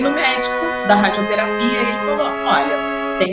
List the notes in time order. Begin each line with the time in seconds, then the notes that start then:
0.00 B3 F#4 B4 D#5
1.08 G#3 G#4 C5
2.16 C#4 C#5 E5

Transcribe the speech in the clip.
no médico da radioterapia e ele falou: olha, tem